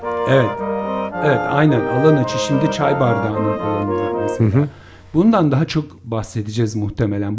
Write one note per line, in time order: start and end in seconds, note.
0.00 0.28 A#3
0.00 0.56 F4
0.00 1.11 A#4
0.00 0.56 D5
0.28 0.55 G#3
0.56 1.12 G3
0.56 0.83 A#3
0.56 1.11 D#5
0.85 1.09 C4
1.09 1.65 F3
1.09 1.64 D4
1.09 1.66 G#4
1.09 1.66 F5
1.65 2.20 D#3
1.65 3.03 D#4
1.65 2.20 G4
1.65 2.24 G5
2.20 2.49 G#3
2.20 2.47 C5
2.20 2.76 C5
2.48 2.76 G3
2.48 2.75 A#4
2.76 3.02 F3
2.76 3.03 A4
2.76 3.31 F5
3.02 3.29 G3
3.02 3.31 C#4
3.02 3.30 A#4
3.29 3.57 A3
3.29 3.58 C4
3.29 3.58 C5
3.29 3.86 D#5
3.58 3.85 F3
3.58 4.12 F4
3.58 3.85 A4
3.85 4.40 A#3
3.85 4.40 F4
3.85 4.14 C#5
4.12 4.39 D#4
4.12 4.42 C5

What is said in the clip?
Evet. Evet aynen alan açı şimdi çay bardağının alanına mesela. Bundan daha çok bahsedeceğiz muhtemelen.